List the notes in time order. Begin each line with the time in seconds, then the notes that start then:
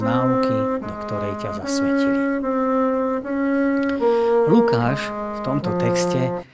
0.00 C4
0.80 G#3
1.61 C#4
2.41 C4
3.23 C#4
3.99 A#3
4.85 G#3
5.61 F3